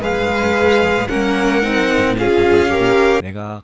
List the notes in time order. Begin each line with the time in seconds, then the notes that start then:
0.00 G#3 G#4 B4 F5
1.08 A#3 C#4 A#4 F#5
1.61 C4 D#4
2.18 C#4 F4 G#4 F5
2.69 G4 A#4